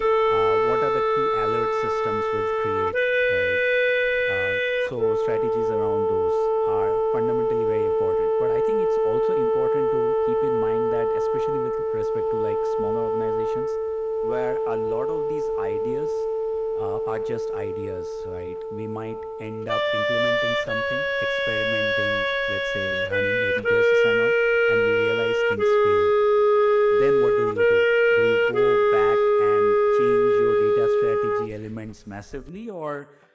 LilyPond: \new Staff \with { instrumentName = "clarinet" } { \time 4/4 \tempo 4 = 61 a'2. b'4~ | b'4 a'2.~ | a'1~ | a'1~ |
a'1 | d''4 cis''2~ cis''8 b'8 | ais'2 gis'2 | ais'4 gis'2. | }